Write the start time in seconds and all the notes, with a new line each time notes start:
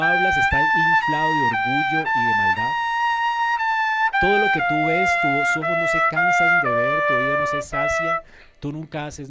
0.00 G5
0.51 A5
1.01 A#5
1.52 G5
2.05 A5
2.56 A#5
3.59 A5
4.12 G5
4.58 F5
5.62 E5
6.15 F5
6.64 D5
7.72 E5